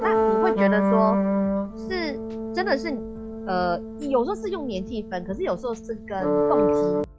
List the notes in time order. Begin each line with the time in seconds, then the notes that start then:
0.00 A3
0.55 G3
1.67 A3
6.19 D3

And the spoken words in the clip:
那你会觉得说，是真的是呃，有时候是用年纪分，可是有时候是跟动机，